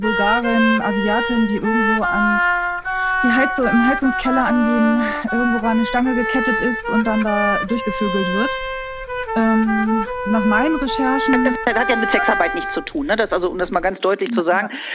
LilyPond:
\new Staff \with { instrumentName = "oboe" } { \time 4/4 \tempo 4 = 149 ais'4 c''4 ais'2 | a'4 f'2 fis'4~ | fis'4 g'4 fis'8 e'8 d'4~ | d'4 fis'4 b'4 a'4~ |
a'4 ais'8 c''8 d''4 c''4~ | c''2~ c''8 b'8 a'4 | g'8 a'8 b'2 a'4~ | a'4 g'2. | }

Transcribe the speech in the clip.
Bulgarin, Asiatin, die irgendwo an die Heizung im Heizungskeller an den irgendwo an eine Stange gekettet ist und dann da durchgevögelt wird ähm, so nach meinen Recherchen. Das, das, hat ja mit Sexarbeit nichts zu tun. Ne? Das also, um das mal ganz deutlich zu sagen,